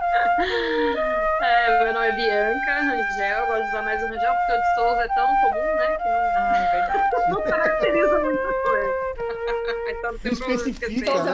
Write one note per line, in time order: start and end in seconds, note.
0.00 0.46 F5
0.49 0.95 A#4
0.95 1.39 D#5
1.39 1.84 F5
1.84 4.13 G5
4.14 5.05 F5
5.08 5.51 G5
5.51 5.97 D#5
5.98 6.88 F5
6.88 7.11 G5
7.11 7.33 F5
7.35 7.81 D#5
7.81 8.23 D5
8.23 9.15 C5
9.17 10.08 A#4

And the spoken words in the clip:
É, meu nome é Bianca Rangel, gosto de usar mais o Rangel porque o de Souza é tão comum, né? Que não, ah, é verdade. não caracteriza muita coisa. então não tem problema esquecer. Souza